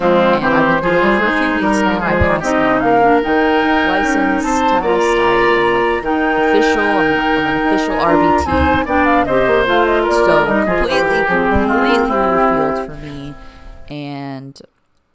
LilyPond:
<<
  \new Staff \with { instrumentName = "flute" } { \time 4/4 \tempo 4 = 149 f'4 c''2. | ais'4 c''8 d''8 dis''4 f''4 | g''2. a''4 | ais''2. g''4~ |
g''2.~ g''8 gis''8 | ais''4 gis''4 g''8 f''8 dis''4 | f''8 dis''8 d''4 dis''4 c''8 ais'8 | gis'2 g'2 | }
  \new Staff \with { instrumentName = "oboe" } { \time 4/4 c'4 g'4 gis'2 | ais'4 gis'4 g'4 ais'4~ | ais'2. c''4 | d''2. ais'4~ |
ais'1~ | ais'4 c''4 d''4 c''4~ | c''4 ais'4. gis'8 g'4~ | g'4 f'4 e'2 | }
  \new Staff \with { instrumentName = "clarinet" } { \time 4/4 gis4 c'4 f'4 dis'4~ | dis'4 gis4 dis'4. d'8 | dis'1 | f'2. dis'4~ |
dis'1 | f'4 dis'4 d'4 g'4 | f'2 dis'8 f'8 g'4 | c'1 | }
  \new Staff \with { instrumentName = "bassoon" } { \time 4/4 f4 e4 f8 g8 gis4 | g4 f4 c'4 ais4 | dis4 dis'4 cis'4 c'4 | ais2. dis4~ |
dis2. dis'4 | d'4 c'4 b4 c'8 ais8 | a4 ais8 gis8 g8 f8 e4 | f8 g8 gis8 ais8 c'2 | }
>>